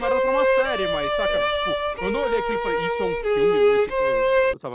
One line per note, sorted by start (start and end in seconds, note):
0.00 0.64 C5
0.64 1.95 D5
1.96 3.23 A#4
3.23 3.88 G#4
3.89 4.54 C5